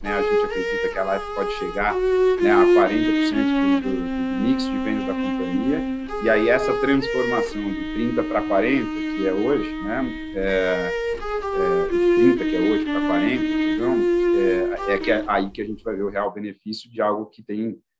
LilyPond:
\new Staff \with { instrumentName = "viola" } { \time 4/4 \tempo 4 = 126 gis'4 ais'4 gis'2 | fis'4 f'4 dis'4 cis'4 | c'1~ | c'8. gis'2 ais'4 dis'16~ |
dis'1~ | dis'2 ais'4. gis'8 | g'4 f'4 dis'4 d'4 | dis'4 f'2 g'8 dis'8 | }